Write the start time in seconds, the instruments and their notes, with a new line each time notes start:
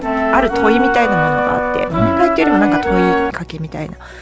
0.00 bassoon A3, clarinet C4, oboe A4, flute E5
0.37 oboe G4
0.48 bassoon A#3, clarinet C#4, oboe F#4, flute F#5
0.95 clarinet B3, bassoon B3, flute D5
1.89 bassoon C#4, clarinet E4, oboe E4, flute E5
2.36 clarinet D4, bassoon D4, oboe A4, flute F#5
2.60 oboe B4
2.82 bassoon A#3, clarinet C#4, oboe C#5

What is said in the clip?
ある問いみたいなものがあってはい。問題っていうよりもなんか問いかけみたいな。